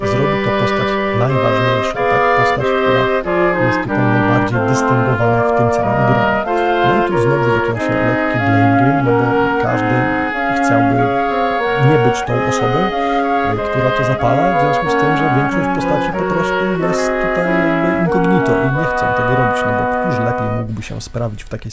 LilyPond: <<
  \new Staff \with { instrumentName = "flute" } { \time 4/4 \tempo 4 = 93 d''2 dis''4 f''4 | dis''4 d''8 c''8 ais'4 c''4 | d''4 dis''4 f''4 cis''4 | dis''4 f''4 fis''2 |
f''2 fis''4 gis''8 fis''8 | f''4 dis''4 f''4 fis''4 | gis''4 cis''4 dis''4 e''4 | fis''8 e''8 dis''2. | }
  \new Staff \with { instrumentName = "oboe" } { \time 4/4 b'2 c''4 d''4 | c''4 gis'4 g'4 f'4~ | f'4 ais'4 c''4 ais'4 | gis'2 ais'4 gis'4~ |
gis'4 cis''2 dis''4~ | dis''8 cis''8 c''4 cis''2~ | cis''8 b'8 ais'4 a'16 gis'4.~ gis'16 | fis'1 | }
  \new Staff \with { instrumentName = "clarinet" } { \time 4/4 g'2. gis'4 | g'4 f'8 dis'8 d'4 c'4 | ais2 f'2 | dis'4 cis'2 dis'4 |
cis'4 gis'4 ais'4 gis'4~ | gis'2. cis'4~ | cis'4 fis'2 e'4 | cis'4 b2. | }
  \new Staff \with { instrumentName = "bassoon" } { \time 4/4 g2 c'4 b4 | c'4 f4 g4 a4 | ais4 g4 a4 ais4 | c'4 cis'4 ais4 c'4 |
cis'4. c'8 ais4 c'4 | cis'4 gis4 cis'8 b8 ais8 gis8 | fis8 f8 fis4 c'4 cis'4 | ais4 b2. | }
>>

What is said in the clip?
zrobi to postać najważniejsza, tak? Postać, która jest tutaj najbardziej dystyngowana w tym całym gronie. No i tu znowu zaczyna się lekki blame game, no bo każdy chciałby nie być tą osobą, e, która to zapala, w związku z tym, że większość postaci po prostu jest tutaj jakby incognito i nie chcą tego robić, no bo któż lepiej mógłby się sprawić w takiej